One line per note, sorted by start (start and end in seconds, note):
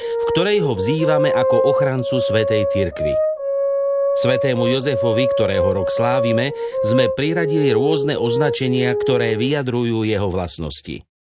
0.00 0.48 A#4
0.49 0.73 G#4
0.75 0.98 A#4
0.98 1.93 C5
1.95 2.90 C#5
2.91 3.36 D#5
3.36 4.53 C#5
4.53 4.77 C5
4.80 5.51 C#5
5.51 5.74 C5
5.74 6.45 C#5
6.47 6.71 A#4
6.71 7.18 C5
7.20 8.13 G#4
8.13 8.60 A#4
8.60 9.55 G#4